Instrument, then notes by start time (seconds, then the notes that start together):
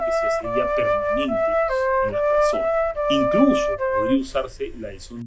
flute
0.00 E5
0.43 D5
1.28 E5
1.68 C5
2.11 D5
2.52 E5
2.95 D5
3.78 C5